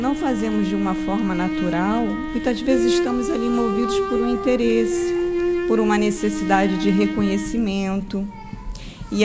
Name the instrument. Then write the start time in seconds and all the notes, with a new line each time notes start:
viola
0.00 D#4
2.69 F4
3.06 G4
4.62 F4
6.15 D#4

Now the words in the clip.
não fazemos de uma forma natural, muitas vezes estamos ali movidos por um interesse, por uma necessidade de reconhecimento. E